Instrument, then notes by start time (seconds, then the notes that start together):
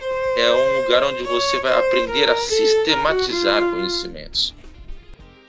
violin
0.00 C5
1.23 C#5
1.66 C5
2.07 A#4
2.50 A4
2.87 A#4
3.09 F#4
3.30 F4